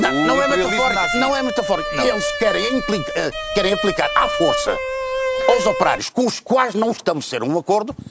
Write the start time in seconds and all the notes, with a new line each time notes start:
0.00 E5
0.65 F5
1.29 D5
3.31 D#5
4.00 D5
4.66 C5